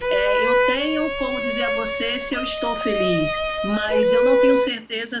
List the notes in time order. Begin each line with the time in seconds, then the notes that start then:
0.00 B4
0.76 C#5
2.33 D#5
3.89 B4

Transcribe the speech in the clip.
é, Eu tenho como dizer a você se eu estou feliz, mas eu não tenho certeza